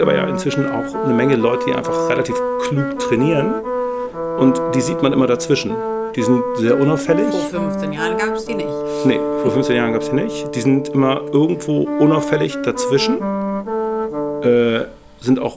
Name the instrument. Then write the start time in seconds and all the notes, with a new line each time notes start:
bassoon
0.01 F#3
0.45 C#4
0.92 A3
1.39 B3
1.81 E3
2.27 B3
2.74 C#4
2.95 B3
3.17 A3
3.62 B3
4.12 E3
5.67 A3
6.17 B3
6.61 C#4
7.05 D4
7.53 G3
7.95 A3
8.45 D3
11.83 D4
12.48 C#4
12.73 B3
12.94 A3
13.18 G3
13.64 A3
14.09 D3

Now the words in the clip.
aber ja inzwischen auch eine Menge Leute, die einfach relativ klug trainieren und die sieht man immer dazwischen. Die sind sehr unauffällig. Vor 15 Jahren gab es die nicht. Nee, vor 15 Jahren gab es die nicht. Die sind immer irgendwo unauffällig dazwischen, äh, sind auch